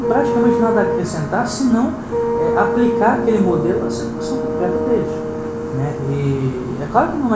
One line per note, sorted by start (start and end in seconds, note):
0.00 1.02 A#3
1.02 2.05 G#3
2.10 3.09 A#3
3.09 4.12 A#2
4.12 6.19 D#3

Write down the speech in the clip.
praticamente nada a acrescentar, senão é, aplicar aquele modelo à situação concreta deles. Né? E é claro que não